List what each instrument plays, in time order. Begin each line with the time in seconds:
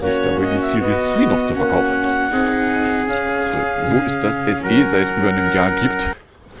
0.00 tuba A#3, viola C#4, trumpet F#4, clarinet C#5
0.40 clarinet D#5
0.60 clarinet E5
0.80 tuba B3, viola B3, clarinet D#5
1.53 tuba A#3, viola C#4, clarinet F#5
2.30 tuba C4, viola D#4, trumpet G#4
3.06 tuba C#4, viola C#4, clarinet F5
3.87 tuba C#3
4.62 tuba F#3, trumpet A#4, clarinet F#5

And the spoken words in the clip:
sich dabei, die Series 3 noch zu verkaufen. So, wo ist das SE seit über einem Jahr gibt,